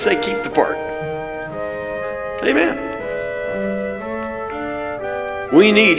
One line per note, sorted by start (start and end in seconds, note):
0.00 0.50 A#3
0.00 0.50 D4
0.00 1.51 A#4
0.00 0.50 F5
0.50 1.00 D#4
0.50 2.00 D#4
0.50 1.51 G5
1.00 1.50 D#3
1.50 2.47 G#3
1.50 2.51 C5
1.50 2.49 D#5
2.00 2.75 G#4
2.47 2.97 C#4
2.47 3.01 C#5
2.47 4.49 E5
2.76 2.99 A4
2.98 3.48 G#3
2.98 3.99 B4
2.98 3.98 D5
3.50 3.99 G3
3.98 4.49 A3
3.98 4.99 A4
3.98 4.48 C#5
4.49 5.00 D4
4.49 5.51 D5
4.49 4.99 F5
4.99 5.49 B3
4.99 5.98 G4
4.99 5.47 G5
5.47 5.98 C4
5.47 5.98 C5
5.47 5.97 E5